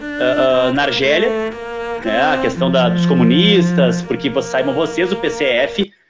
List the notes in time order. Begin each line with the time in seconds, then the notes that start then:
0.00 D4
0.50 C4
0.76 A#3
1.03 A3
1.52 A#3
2.04 C4
2.56 F3
4.03 A#3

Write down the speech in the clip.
uh, uh, na Argélia né, a questão da, dos comunistas, porque saibam vocês, o PCF